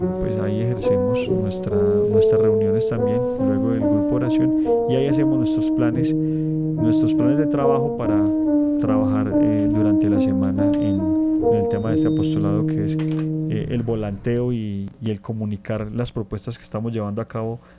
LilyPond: \new Staff \with { instrumentName = "tuba" } { \time 4/4 \tempo 4 = 142 fis2 b4 fis4 | gis4 a2 b4 | c'4 d'4 dis'4 ais4 | dis'2 dis2 |
dis'4 d'4 ais4 dis'4 | d'4 c'4 d'4 dis'4 | c'4 d'4 dis'4 ais4 | dis1 | }